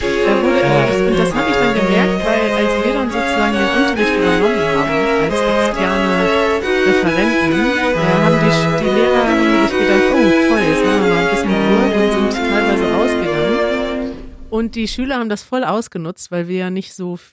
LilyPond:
<<
  \new Staff \with { instrumentName = "violin" } { \time 4/4 \tempo 4 = 136 cis''2. f''4 | dis''2. f''4 | fis''4 gis''8 fis''8 e''2 | dis''4 e''2 fis''4 |
gis''4 fis''4 e''2 | dis''4 e''4 fis''4 gis''4~ | gis''8 fis''8 f''4 dis''2 | f''4 dis''4 d''2 | }
  \new Staff \with { instrumentName = "violin" } { \time 4/4 gis'4 ais'4. c''8 cis''4~ | cis''4 c''2 cis''4~ | cis''4 gis'2 ais'4 | c''4 cis''2 b'4~ |
b'1~ | b'4. ais'8 b'2 | gis'2 ais'4 gis'8 fis'8 | f'1 | }
  \new Staff \with { instrumentName = "viola" } { \time 4/4 f'2 fis'4 gis'4 | ais'4 gis'2. | cis'4 dis'4 cis'2 | gis'2 a'4 fis'4 |
e'4. dis'8 gis'2 | fis'4 e'4 fis'4 e'4 | dis'4 cis'2 c'4~ | c'2 ais4 c'4 | }
  \new Staff \with { instrumentName = "cello" } { \time 4/4 cis'8 c'8 ais8 gis8 fis8 f8 dis8 cis8 | fis4 gis2 cis'4 | ais4 c'4 cis'4 ais4 | gis4 cis'2 dis'4 |
e'4 b4 e2 | b4 cis'4 dis'4 e'4 | c'4 cis'4 g4 gis4 | a2 ais2 | }
>>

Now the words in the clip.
da wurde ja. ich, und das habe ich dann gemerkt, weil als wir dann sozusagen den Unterricht übernommen haben als externe Referenten, äh, haben die, die Lehrer haben sich gedacht, oh toll, jetzt haben wir mal ein bisschen Ruhe und sind teilweise rausgegangen. Und die Schüler haben das voll ausgenutzt, weil wir ja nicht so,